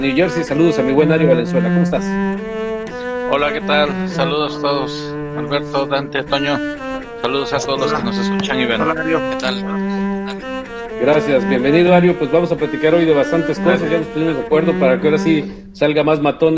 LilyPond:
\new Staff \with { instrumentName = "cello" } { \time 4/4 \tempo 4 = 124 c'8 b8 a4 e4 f4 | g4 a4 b4 a8 g8 | fis8 e8 d2.~ | d4 d'4 c'8 ais4. |
a8 g4 a8 b8 c'4 g8~ | g4. c'8 ais8 a4 g8 | a8 f8 ais4 dis'4 d'4 | g8 a8 ais4 fis4 g4 | }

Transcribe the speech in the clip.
New Jersey. Saludos a mi buen Ario Valenzuela. ¿Cómo estás? Hola, ¿qué tal? Saludos a todos. Alberto, Dante, Toño. Saludos a todos Hola. los que nos escuchan y ven. Hola, Ario. ¿Qué tal? Gracias, bienvenido Ario. Pues vamos a platicar hoy de bastantes cosas. Gracias. Ya nos pusimos de acuerdo para que ahora sí salga más matón